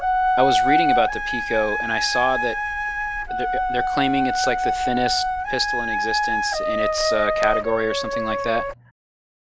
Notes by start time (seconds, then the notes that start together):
0.00 F#5
1.07 G#5
3.26 F#5
5.44 G#5
6.53 D#5
7.63 C#5